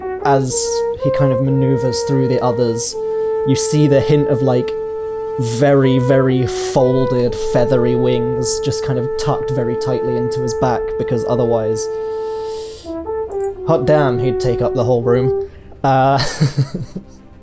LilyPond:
\new Staff \with { instrumentName = "horn" } { \time 4/4 \tempo 4 = 124 fis'8 gis'8 ais'4 c''4 ais'4~ | ais'2 a'2~ | a'1 | b'4 fis'4 b'4 a'4~ |
a'1~ | a'1~ | a'2~ a'8 e'8 a'8 g'8 | fis'2. g'4 | }